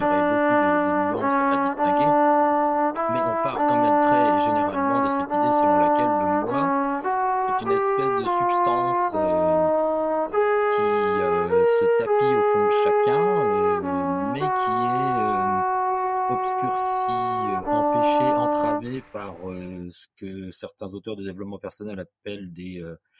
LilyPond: \new Staff \with { instrumentName = "trombone" } { \time 4/4 \tempo 4 = 102 d'2 cis'4 d'4~ | d'4 e'4 d'2 | cis'4 d'2 cis'4 | fis'4 g'4 f'4. dis'8~ |
dis'4. gis'2 ais'8~ | ais'8 gis'2. cis'8~ | cis'8 fis'2.~ fis'8~ | fis'2 d'2 | }